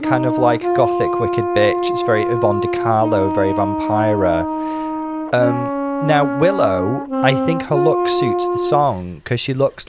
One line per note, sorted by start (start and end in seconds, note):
0.00 0.58 D#4
0.58 2.94 F4
2.95 5.30 D#4
5.33 7.06 C#4
7.06 7.65 C4
7.67 8.85 F4